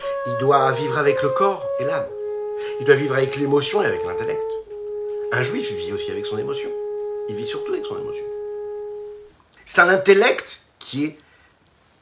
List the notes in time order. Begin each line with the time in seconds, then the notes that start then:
0.00 C#5
0.50 A#4
1.03 C5
1.57 C#5
2.06 G#4
3.62 A4
4.66 G#4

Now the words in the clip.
Il doit vivre avec le corps et l'âme. Il doit vivre avec l'émotion et avec l'intellect. Un juif vit aussi avec son émotion. Il vit surtout avec son émotion. C'est un intellect qui est